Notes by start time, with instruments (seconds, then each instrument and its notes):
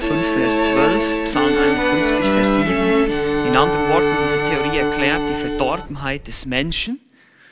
0.00 cello A3, viola E4, violin C#5 A5
1.32 cello D4, viola D4, violin A4 F#5
1.54 cello C#4
1.76 cello B3, violin B4
1.98 cello A3
2.20 cello G3, violin E5
2.66 cello A3, viola C#4, violin A4
3.07 cello D3, viola D4, violin F#5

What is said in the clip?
5, Vers 12, Psalm 51, Vers 7. In anderen Worten, diese Theorie erklärt die Verdorbenheit des Menschen.